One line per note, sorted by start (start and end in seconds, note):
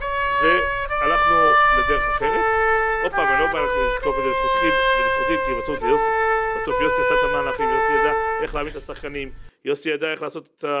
0.00 0.89 C#5
0.89 2.20 D5
2.20 3.10 A4
3.11 3.55 G4
3.55 4.00 B4
4.01 5.80 C5
5.80 6.68 A4
6.68 7.58 B4
7.58 8.47 A4